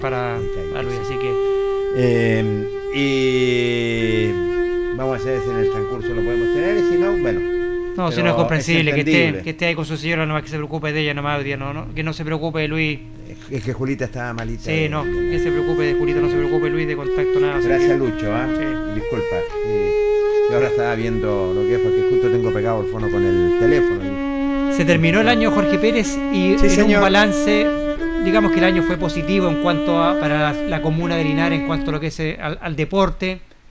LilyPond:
\new Staff \with { instrumentName = "viola" } { \time 4/4 \tempo 4 = 60 g'1 | f'4 g'4 f'2 | dis'1~ | dis'2. f'4~ |
f'4 fis'8 f'8 dis'4 ais'8 gis'8~ | gis'4 fis'2 f'4 | cis'4 d'4 cis'4 d'4 | e'4 d'2 cis'4 | }